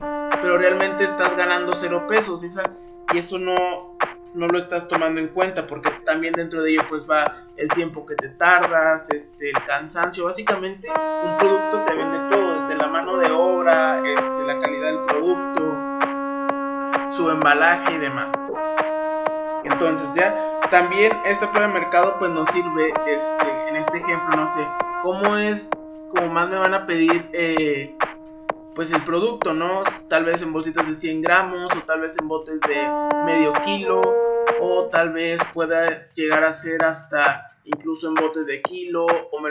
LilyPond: \new Staff \with { instrumentName = "trombone" } { \time 4/4 \tempo 4 = 55 d'2 f'2~ | f'1~ | f'2 dis'4 cis'4 | c'2 cis'2~ |
cis'4 dis'4 cis'8 dis'8 f'4~ | f'4 dis'4 f'4 dis'4~ | dis'1~ | dis'2 d'4 ais4 | }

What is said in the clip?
pero realmente estás ganando cero pesos y eso no no lo estás tomando en cuenta porque también dentro de ello pues va el tiempo que te tardas, este, el cansancio, básicamente un producto te vende todo, desde la mano de obra, este, la calidad del producto, su embalaje y demás. Entonces ya, también esta prueba de mercado pues nos sirve, este, en este ejemplo, no sé, cómo es, como más me van a pedir eh, pues el producto, ¿no? Tal vez en bolsitas de 100 gramos o tal vez en botes de medio kilo o tal vez pueda llegar a ser hasta incluso en botes de kilo o me